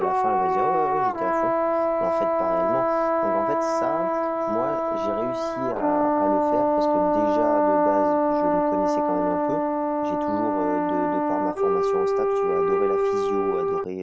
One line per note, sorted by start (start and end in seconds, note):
0.00 1.13 F#4
1.13 5.75 E4
5.79 11.55 D4
11.55 13.84 G4